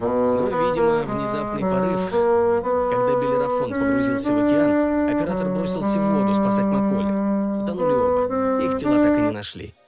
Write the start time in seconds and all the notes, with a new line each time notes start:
0.00 B2
0.50 B3
0.76 A#3
1.07 G#3
1.60 F#3
2.11 A#3
2.62 B3
3.69 C#4
4.22 D4
5.27 F#3
5.79 G3
7.76 B3
8.28 C4
8.83 D4